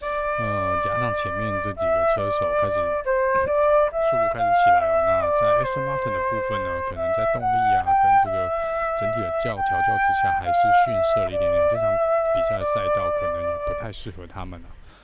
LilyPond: \new Staff \with { instrumentName = "flute" } { \time 4/4 \tempo 4 = 138 d''1 | e''4 d''2 c''4 | d''4 e''4 f''4 e''4 | d''4 c''2. |
e''4 fis''4 g''4 e''4~ | e''2 g''2 | f''4 e''4 d''4 e''4~ | e''4 d''2. | }